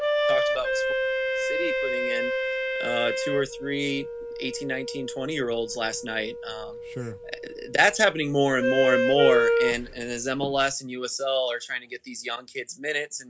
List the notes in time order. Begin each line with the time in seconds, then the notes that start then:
0.00 D5
0.63 C5
3.43 A#4
8.59 C5
9.16 A#4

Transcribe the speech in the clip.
Talked about with Sports City putting in uh, two or three 18, 19, 20 year olds last night. Um, sure. that's happening more and more and more. And, and as MLS and USL are trying to get these young kids minutes and